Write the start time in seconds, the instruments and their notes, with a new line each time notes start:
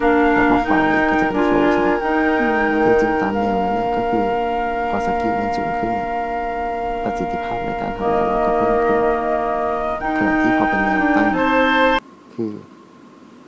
0.00 bassoon A#3, clarinet D4, oboe A#4, flute F5
0.62 clarinet D#4, bassoon D#4, flute G5
1.32 bassoon D4, clarinet F4, flute G#5
1.99 clarinet D#4, bassoon D#4, flute G5
2.68 bassoon D#3
3.32 bassoon A#3, clarinet D4, flute F5
7.98 bassoon D#3, clarinet A#3, flute D#5
9.99 clarinet D#4, bassoon D#4, flute G5
10.98 bassoon D4
11.32 bassoon C4, oboe C5, flute A5